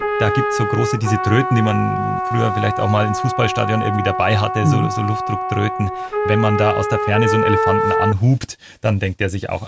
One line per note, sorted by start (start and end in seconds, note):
0.00 0.99 G#4
1.04 6.11 F#4
6.11 7.12 G#4
7.12 8.12 A4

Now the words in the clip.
Da gibt es so große, diese Tröten, die man früher vielleicht auch mal ins Fußballstadion irgendwie dabei hatte, so, mhm. so Luftdrucktröten. Wenn man da aus der Ferne so einen Elefanten anhubt, dann denkt er sich auch,